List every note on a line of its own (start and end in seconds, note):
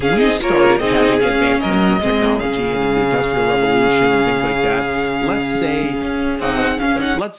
0.00 0.21 C#4
0.00 0.16 C#4
0.00 0.39 G#4
0.00 0.18 F5
0.16 0.40 C4
0.16 0.36 D#4
0.16 0.38 D#5
0.40 0.80 A#3
0.40 0.81 F4
0.40 0.80 A#4
0.40 0.78 C#5
0.78 1.20 C4
0.78 1.20 D#4
0.78 1.60 G#4
0.78 1.18 D#5
1.20 2.00 C#4
1.20 1.62 C#4
1.20 1.60 F5
1.60 2.00 F#3
1.60 2.01 A#4
1.60 2.39 D#5
2.00 2.40 G#3
2.00 2.40 C4
2.00 7.20 G#4
2.39 6.01 C#3
2.39 6.41 C#4
2.39 6.39 F5
6.01 6.39 C#4
6.39 6.79 C4
6.39 6.78 D#4
6.39 6.79 F#5
6.78 6.98 C#4
6.78 7.20 C#4
6.78 6.99 F5
6.99 7.19 D#4
6.99 7.20 F#5